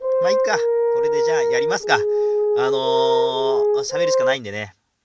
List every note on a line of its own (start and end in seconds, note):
0.00 0.50 C5
0.50 1.79 A#4
1.80 2.82 G#4
2.82 3.32 A#4
3.32 3.83 G#4
3.89 4.36 C5